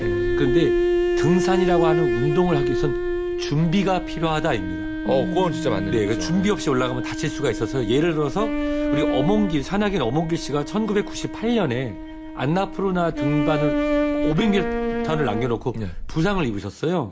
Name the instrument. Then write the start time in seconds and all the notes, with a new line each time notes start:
viola
0.00 F4
3.56 D#4
8.36 D4
9.57 D#4
13.15 D4
14.36 A#3